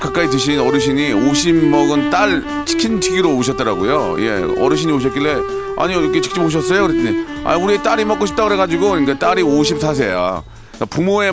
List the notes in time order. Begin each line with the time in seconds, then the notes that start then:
0.00 G4
0.48 A4
0.97 D4
1.45 E4
1.92 D4
2.15 C#4
2.43 D4
2.67 E4
2.88 F#4
3.38 G4
4.35 F#4
4.83 G4
5.80 F#4
6.28 G4
6.53 F#4
6.77 E4
7.26 D4
8.68 C#4
9.20 A3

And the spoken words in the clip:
가까이 드신 어르신이 50 먹은 딸 치킨 튀기러 오셨더라고요. 예, 어르신이 오셨길래 아니요 이렇게 직접 오셨어요. 그랬더니 아 우리 딸이 먹고 싶다 그래가지고 그러니까 딸이 54세야. 부모의